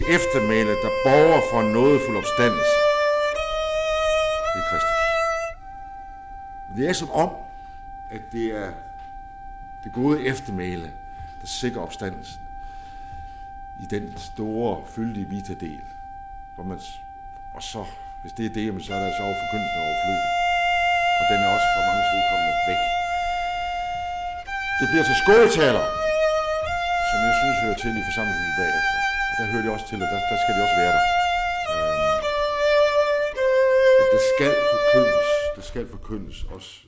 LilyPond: \new Staff \with { instrumentName = "violin" } { \time 4/4 \tempo 4 = 54 c''2 d''4 dis''4 | e''4 g''2.~ | g''1~ | g''1~ |
g''4 f''2.~ | f''2 g''4 dis''4 | f''4 g''2 f''4~ | f''8 dis''8 d''4 c''4 d''4 | }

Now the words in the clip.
eftermæle, der borger for en nådefuld opstandelse. Det er Kristus. Men det er som om, at det er det gode eftermæle, der sikrer opstandelsen i den store, fyldige vita-del. Hvor man, og så, hvis det er det, så er der så over forkyndelsen overflødig. Og den er også for mange vedkommende væk. Det bliver til skåltaler, som jeg synes hører til i forsamlingshuset bagefter. Og der hører de også til, og der, der skal de også være der. Øhm, men der skal forkyndes, der skal forkyndes også,